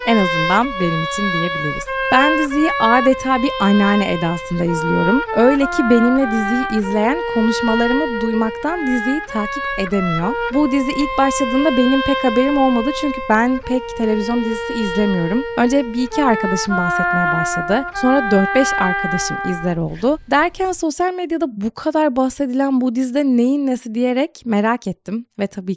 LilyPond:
\new Staff \with { instrumentName = "oboe" } { \time 4/4 \tempo 4 = 97 c''4 cis''2 c''4 | cis''4 c''2~ c''8 ais'8~ | ais'8 a'8 f'4 g'4 ais'4~ | ais'2 gis'4 cis''4 |
e''8 ais'8 c''2.~ | c''2 ais'2~ | ais'2 a'4 f'4~ | f'4 g'2. | }